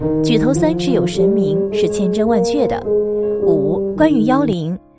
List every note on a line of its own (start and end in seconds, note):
0.00 0.54 D#3
0.54 1.11 F3
1.15 1.70 G3
1.70 2.26 G#3
2.26 2.83 A#3
2.84 3.40 G#3
3.41 3.96 G3
3.96 4.52 D#3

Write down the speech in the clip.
举头三尺有神明是千真万确的。五关于妖灵，